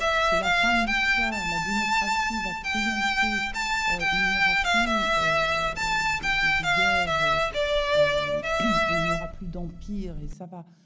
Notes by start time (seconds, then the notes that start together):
0.00 E5
0.42 F5
0.86 G5
1.31 A5
2.63 G5
3.54 A5
3.99 G5
4.64 F5
4.86 E5
5.76 A5
6.22 G5
6.63 F5
7.06 E5
7.54 D5
8.42 E5